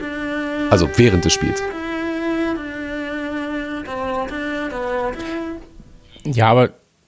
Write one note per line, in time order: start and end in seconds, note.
0.00 0.84 D4
0.84 1.70 G4
1.71 2.56 E4
2.56 3.85 D4
3.86 4.29 C4
4.29 4.71 D4
4.71 5.14 B3
5.14 5.57 E4